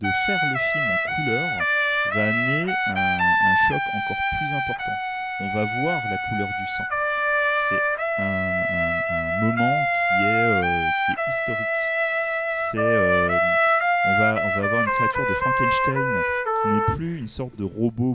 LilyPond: \new Staff \with { instrumentName = "trumpet" } { \time 4/4 \tempo 4 = 113 fis''4 e''4 fis''4 d''4 | e''4 fis''8 g''8 a''4 g''4~ | g''4 fis''2.~ | fis''4 d''2 e''4~ |
e''2 f''2 | g''4 e''2. | d''4 e''4 f''4 e''8 d''8 | c''8 b'8 c''4 b'4 a'4 | }